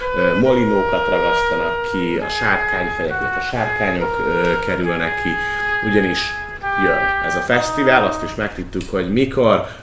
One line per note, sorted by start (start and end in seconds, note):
0.00 0.44 B4
0.44 2.20 A#4
2.20 3.08 G#4
3.08 3.53 F#4
3.55 3.99 G#4
3.99 4.84 A#4
4.84 6.60 G#4
6.61 7.49 G4
7.51 8.39 D#4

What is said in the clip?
molinókat ragasztanak ki, a sárkányfejek, illetve a sárkányok ö, kerülnek ki, ugyanis jön ez a fesztivál, azt is megtudtuk, hogy mikor,